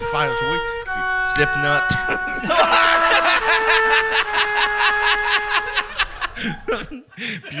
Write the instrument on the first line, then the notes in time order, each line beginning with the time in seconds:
oboe
0.00 A#4
0.85 F#4
2.55 E4
3.40 A4
4.24 G#4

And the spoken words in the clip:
faire jouer dit, Slipknot. puis